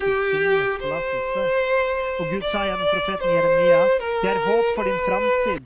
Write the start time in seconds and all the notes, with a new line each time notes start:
0.00 G4
0.80 C5
2.41 D5
3.20 C5
3.99 A#4
4.76 B4